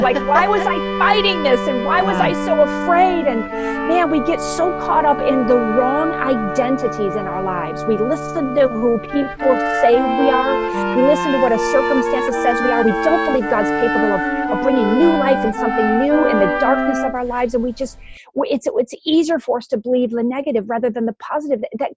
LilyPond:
<<
  \new Staff \with { instrumentName = "flute" } { \time 4/4 \tempo 4 = 112 d''1~ | d''4. e''4. d''4~ | d''1~ | d''1~ |
d''4. f''4 g''4 a''8~ | a''2. g''4~ | g''4 fis''2. | g''4 fis''4 d''4 e''4 | }
  \new Staff \with { instrumentName = "oboe" } { \time 4/4 b'1~ | b'2~ b'8 a'4 fis'8~ | fis'1~ | fis'1~ |
fis'4 g'8 a'4 c''4. | ais'8 c''4 d''4 cis''8 d''4 | cis''4 a'2 b'4~ | b'4 a'4 g'2 | }
  \new Staff \with { instrumentName = "clarinet" } { \time 4/4 g'1 | d'2~ d'8 cis'4 a8~ | a1~ | a1~ |
a4. d'4 e'4 f'8~ | f'2. e'8 d'8 | e'4 d'2.~ | d'4 c'4 d'4 c'4 | }
  \new Staff \with { instrumentName = "bassoon" } { \time 4/4 g1~ | g2~ g8 a4 d8~ | d1~ | d1~ |
d4. d'4 c'8 ais8 a8 | g8 f4 ais2~ ais8 | a4 d4 d'8 cis'8 b8 a8 | g4 a4 b4 c'4 | }
>>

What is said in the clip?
Like why was i fighting this? And why was i so afraid? And man we get so caught up in the wrong identities in our lives. We listen to who people say we are. We listen to what a circumstance says we are. We don't believe god's capable of, of bringing new life and something new in the darkness of our lives. And we just it's it's easier for us to believe the negative rather than the positive that, that